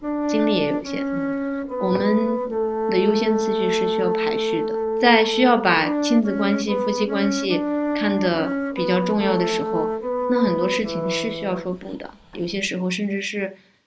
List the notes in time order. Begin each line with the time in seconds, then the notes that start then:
0.00 D4
0.82 C#4
1.67 B3
2.48 A3
5.81 D4
6.22 C#4
6.66 B3
7.06 C#4
7.47 D4
8.33 C#4
8.74 B3
9.17 A3
10.00 B3
10.81 E3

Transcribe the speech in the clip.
精力也有限，嗯。我们的优先次序是需要排序的，在需要把亲子关系、夫妻关系看得比较重要的时候，那很多事情是需要说不的，有些时候甚至是